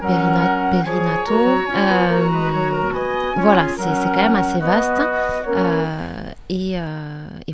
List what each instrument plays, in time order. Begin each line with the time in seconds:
0.00 bassoon F#3, clarinet C#4, oboe A#4, flute F#5
0.83 bassoon F3, clarinet G#4, oboe C#5, flute G#5
1.25 bassoon A#3, clarinet F#4, flute A#5
1.44 bassoon F#3
1.65 bassoon C#4, clarinet F4, flute G#5
1.87 bassoon B3
2.07 bassoon A#3, clarinet F#4, flute A#5
2.31 bassoon G#3, oboe B4
2.52 bassoon F#3, oboe C#5
2.72 oboe A#4
2.91 bassoon B3, oboe D#5, flute G#5
3.34 bassoon C#4, clarinet F4, oboe C#5
3.57 oboe G#4
3.76 bassoon F#3, clarinet C#4, oboe A#4, flute F#5
4.58 bassoon B3, clarinet B3, oboe F#4, flute D#5
5.43 bassoon A#3, clarinet C#4, flute C#5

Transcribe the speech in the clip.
périnataux. Euh, voilà, c'est quand même assez vaste. Et, et,